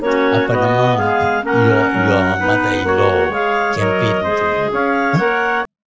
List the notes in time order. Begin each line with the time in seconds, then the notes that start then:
0.00 A#3 C#4 F#4 C#5
0.50 B3 D#5
0.97 G#3 G#4 F5
1.42 A#3 C#4 A#4 F#5
1.93 F#3
2.38 B3 D#4 B4
2.83 A#3 F#4 C#5
3.28 G#3 G#4 F5
3.76 F#3 A#4 D#5
4.23 G#3 G#4 C5
4.72 C#4 C#5 F5
5.17 A#3 A#4 F#5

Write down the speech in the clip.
apa nama your your mother-in-law campaign untuk you. Hah?